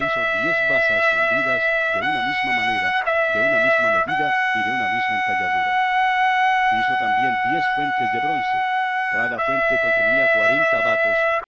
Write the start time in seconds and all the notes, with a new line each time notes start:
0.00 E5
2.01 F#5
3.05 E5
4.07 F#5
9.37 E5